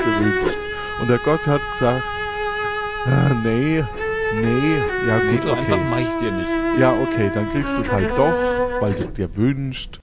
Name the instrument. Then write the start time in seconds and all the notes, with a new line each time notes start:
cello
0.00 E4
0.22 F#4
0.49 G#4
3.98 A4
4.43 G#4
4.89 F#4
5.34 E4
7.62 C#4
7.87 B3
7.99 A3
8.09 B3